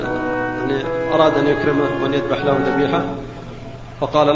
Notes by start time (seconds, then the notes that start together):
0.00 B2 D#4 F#4 B4
0.80 E3 E4 G#4
1.20 D3
1.60 C#3 F4 C#5
2.35 F#3 C#4 F#4 A4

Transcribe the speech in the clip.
يعني أراد أن يكرمه وأن يذبح له ذبيحة فقال